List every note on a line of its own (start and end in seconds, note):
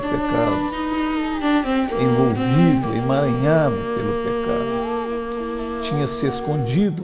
0.02 0.72 D4
0.72 1.41 D#4
1.41 1.64 D4
1.64 1.87 C4
1.90 2.35 A#3
2.35 2.82 C4
2.82 6.83 A#3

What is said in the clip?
pecado, envolvido, emaranhado pelo pecado. Tinha se escondido